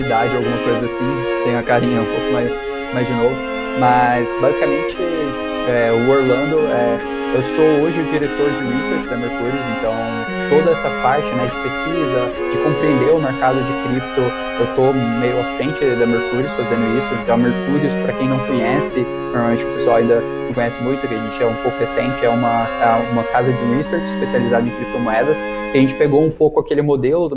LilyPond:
<<
  \new Staff \with { instrumentName = "violin" } { \time 4/4 \tempo 4 = 73 f''8 dis''8 cis''4 dis''4 f''4~ | f''4 cis''4 dis''4 f''4 | gis''2 fis''4 f''4 | fis''4 f''8 dis''8 f''8 dis''8 cis''4 |
fis''2 f''4 fis''4 | f''4 dis''2 cis''4~ | cis''4 f''2.~ | f''4 ais''4 gis''2 | }
  \new Staff \with { instrumentName = "violin" } { \time 4/4 gis'4 ais'4 gis'4. ais'8 | c''4 ais'4 gis'2~ | gis'1 | cis''4. c''8 cis''4 gis'4 |
cis''4 dis''4 cis''2~ | cis''2 c''4 gis'4~ | gis'4 cis''2.~ | cis''2 c''2 | }
  \new Staff \with { instrumentName = "viola" } { \time 4/4 cis'8 dis'8 f'4 dis'4 cis'4 | c'4 f'4 dis'4 cis'4 | c'8 cis'8 dis'8 cis'8 dis'8 c'8 cis'4~ | cis'8 ais'8 gis'4. fis'8 f'8 dis'8 |
cis'4 gis'2 fis'4 | gis'4 ais'4 gis'8 fis'8 f'4~ | f'4 gis'2. | ais'4 dis'2. | }
  \new Staff \with { instrumentName = "cello" } { \time 4/4 cis'8 c'8 ais4 c'4 cis'4 | a4 ais4 c'4 cis'4 | gis8 ais8 c'8 ais8 c'8 gis8 cis'8 c'8 | ais8 fis8 gis4 cis'4 b4 |
ais4 c'4 cis'4 ais4 | gis4 fis4 gis4 cis4~ | cis4 cis'2~ cis'8 c'8 | ais8 gis8 g4 gis2 | }
>>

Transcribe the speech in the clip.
idade ou alguma coisa assim, tem a carinha um pouco mais, mais de novo, mas basicamente é, o Orlando é, eu sou hoje o diretor de research da Mercúrios, então toda essa parte né, de pesquisa, de compreender o mercado de cripto, eu estou meio à frente da Mercúrios fazendo isso. Então, a Mercúrios, para quem não conhece, normalmente o pessoal ainda não conhece muito, que a gente é um pouco recente, é uma, é uma casa de research especializada em criptomoedas, que a gente pegou um pouco aquele modelo do